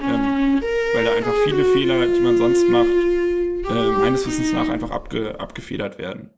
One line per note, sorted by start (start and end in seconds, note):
0.00 0.61 C#4
0.61 1.22 A#4
1.22 1.51 G#4
1.51 1.81 F#4
1.82 3.63 F4
3.63 4.24 G4
4.25 4.86 D#4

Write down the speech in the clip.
Ähm, weil da einfach viele Fehler, die man sonst macht, äh, meines Wissens nach einfach abge, abgefedert werden.